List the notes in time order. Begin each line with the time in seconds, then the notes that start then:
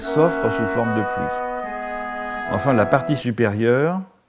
0.00 A#3 C#4 F#4 E5
0.81 B3 D#5
1.62 G#3 G#4
2.42 E3 E5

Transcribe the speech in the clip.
s'offre sous forme de pluie. Enfin, la partie supérieure